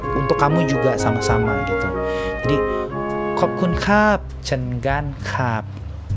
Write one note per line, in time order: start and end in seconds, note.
0.00 0.49 C#3
0.00 0.48 F4
0.00 1.67 G#4
0.00 0.48 C#5
0.48 0.72 C4
0.48 0.72 D#4
0.48 0.96 D#5
0.72 0.95 A#3
0.72 0.96 C#4
0.95 1.19 C4
0.95 1.17 D#4
0.95 1.45 F#5
1.17 1.45 G#3
1.17 1.41 C4
1.45 1.68 C#4
1.45 2.41 C#4
1.45 1.93 F5
1.67 1.91 A#3
1.67 2.39 A#4
1.91 2.39 F#3
1.91 2.89 D#5
2.42 2.87 G#3
2.42 2.90 C4
2.42 2.66 G#4
2.67 2.90 F#4
2.87 3.83 C#3
2.87 3.86 G#3
2.87 3.86 F4
2.87 3.85 C#5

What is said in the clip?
untuk kamu juga sama-sama gitu. Jadi kop kun kap cenggan kap